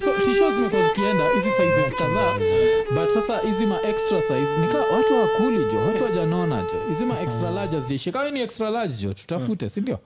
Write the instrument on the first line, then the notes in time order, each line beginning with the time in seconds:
violin
0.00 G4
0.71 A4
0.97 B4
1.43 C5
1.92 B4
2.38 A4
2.85 G#4
3.30 A4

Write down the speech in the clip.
So tisho zimekuwa zikienda hizi sizes kadhaa. but sasa hizi ma extra size nika watu wakuli jo watu wajanona jo. Hizi ma extra large zijaishikawe ni extra large jo tutafute sindio?